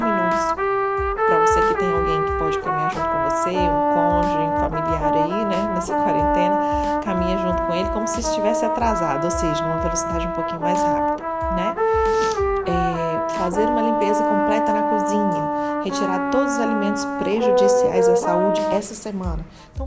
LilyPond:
\new Staff \with { instrumentName = "trombone" } { \time 4/4 \tempo 4 = 102 e'4 g'4 a'4 g'4~ | g'8 fis'8 e'4 d'2 | e'8 d'8 e'4 d'2 | e'2 dis'4 e'4~ |
e'2 d'4 e'4 | a'4 g'8 fis'8 e'4 d'4~ | d'2. cis'4~ | cis'4. b4 ais8 dis'4 | }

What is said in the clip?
minutos. Para você que tem alguém que pode caminhar junto com você, um cônjuge, um familiar aí, né, nessa quarentena, caminha junto com ele como se estivesse atrasado, ou seja, numa velocidade um pouquinho mais rápida, né? É, fazer uma limpeza completa na cozinha, retirar todos os alimentos prejudiciais à saúde essa semana. Então,